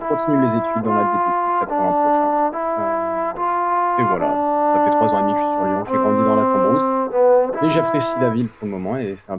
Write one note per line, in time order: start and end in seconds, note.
0.00 0.83 E4
0.84 1.67 F4
1.69 2.52 D4
2.52 3.35 E4
3.35 4.18 F4
4.18 5.85 D4
5.86 7.10 C4
7.10 7.52 B3
7.53 8.36 E4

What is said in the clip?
continue les études dans la diététique là, pour l'an prochain. Euh, et voilà. Ça fait trois ans et demi que je suis sur Lyon. J'ai grandi dans la Cambrousse. Mais j'apprécie la ville pour le moment et c'est un